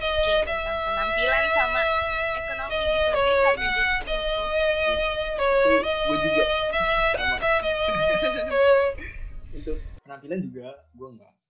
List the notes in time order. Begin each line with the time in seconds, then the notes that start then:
0.00 D#5
0.46 E5
2.69 D#5
3.13 C#5
3.56 F#5
4.06 D#5
5.38 C#5
5.83 D#5
6.72 E5
7.17 F#5
7.41 E5
7.62 D#5
8.50 C#5